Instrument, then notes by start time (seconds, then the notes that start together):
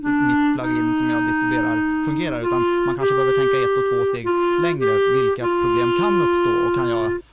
clarinet
0.00 D4
0.59 D#4
2.41 F4
2.98 G4
4.23 F4
4.77 G4
5.40 F4